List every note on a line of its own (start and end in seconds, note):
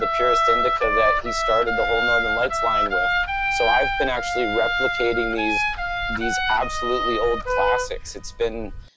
0.00 0.80 E5
0.80 1.21 D5
1.24 1.66 E5
1.66 2.48 F5
2.49 2.89 E5
2.89 3.27 F5
3.27 4.09 G5
4.13 5.37 F5
5.37 5.77 G#5
5.77 6.18 F5
6.20 6.60 F#5
6.60 7.43 D#5
7.45 7.86 B4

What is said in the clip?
the purest indica that he started the whole Northern Lights line with. So I've been actually replicating these these absolutely old classics. It's been